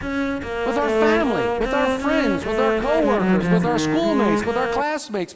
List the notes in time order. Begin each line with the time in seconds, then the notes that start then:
0.01 C#4
0.42 A#3
0.81 A3
1.20 A#3
1.64 C4
1.99 C#4
2.44 A3
2.83 A#3
3.03 G#3
3.20 F#3
3.42 F3
3.64 D#3
4.02 G#3
4.43 A#3